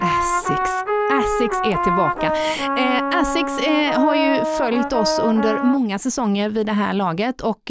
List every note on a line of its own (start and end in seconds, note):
0.00 0.43 F4
0.45 0.86 F#4
0.86 1.50 G#4
1.50 1.71 F#4
1.73 2.16 F4
2.16 2.57 D#4
2.57 3.85 C#4
3.85 4.71 D#4
4.73 4.92 C#4
4.92 5.35 D#4
5.35 5.77 C#4